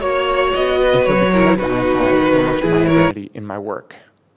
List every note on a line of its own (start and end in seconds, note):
0.00 0.52 A#3
0.00 1.30 F#4
0.00 0.53 C#5
0.00 0.79 C#5
0.53 1.06 B3
0.53 1.04 D#5
0.79 1.31 B4
1.04 1.58 F#3
1.04 1.56 C#5
1.32 1.58 E4
1.32 1.57 A#4
1.56 2.09 B2
1.56 2.60 D#4
1.56 2.60 F#4
1.56 2.86 B4
2.09 2.61 D#3
2.60 3.11 E3
2.60 3.11 E4
2.60 2.86 G#4
2.86 3.11 A#4
2.86 3.11 C#5